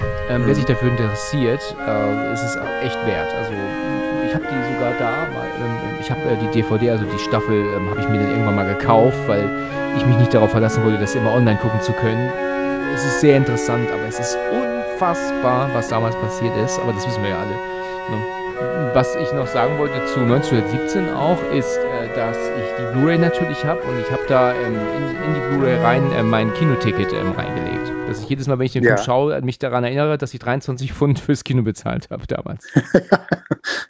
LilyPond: <<
  \new Staff \with { instrumentName = "trumpet" } { \time 4/4 \tempo 4 = 68 dis''2 f''4 g''4 | gis''4 f''4 g''2 | c''4 f''4 e''4 gis''4 | fis''8 gis''8 a''4 gis''4 fis''4 |
gis''2 ais''2~ | ais''4 dis''4 e''4 fis''4 | e''2 dis''4 b'4 | e''4 dis''8 cis''4. b'4 | }
  \new Staff \with { instrumentName = "horn" } { \time 4/4 c''2 cis''2 | c''4 ais'2. | gis'2. cis''4 | a'8 b'8 cis''4. b'8 a'4 |
d''4 cis''2.~ | cis''4 b'2~ b'8 ais'8 | b'4 cis''4 b'2~ | b'8 ais'8 b'4. ais'8 fis'4 | }
  \new Staff \with { instrumentName = "cello" } { \time 4/4 gis'2. ais'4 | dis'4 f'4 dis'2~ | dis'4 cis'2 e'4 | cis'4 fis'4. f'8 fis'4~ |
fis'4 f'4 fis'2~ | fis'2 b8 cis'8 dis'4 | cis'8 b8 fis'2 gis'8 fis'8 | e'8 fis'8 gis'4 fis'8. e'16 dis'4 | }
  \new Staff \with { instrumentName = "double bass" } { \time 4/4 gis2 cis'4 ais4 | c'4 d'4 dis'4 dis4 | gis4 cis'4 cis4 cis'4 | a8 gis8 fis4 cis'4 d'4 |
b4 cis'4 fis2~ | fis4 b4 gis4 dis4 | gis4 ais4 b4 e'8 dis'8 | gis8 fis8 e4 fis4 b,4 | }
>>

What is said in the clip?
Ähm, Wer Mhm. sich dafür interessiert, äh, ist es echt wert. Also ich habe die sogar da, mal, ähm, ich habe äh, die DVD, also die Staffel, ähm, habe ich mir dann irgendwann mal gekauft, weil ich mich nicht darauf verlassen wollte, das immer online gucken zu können. Es ist sehr interessant, aber es ist unfassbar, was damals passiert ist. Aber das wissen wir ja alle. Ne? Was ich noch sagen wollte zu 1917 auch, ist, äh, dass ich die Blu-ray natürlich habe und ich habe da ähm, in, in die Blu-ray rein äh, mein Kinoticket ähm, reingelegt. Dass ich jedes Mal, wenn ich den Ja. Film schaue, mich daran erinnere, dass ich 23 Pfund fürs Kino bezahlt habe damals.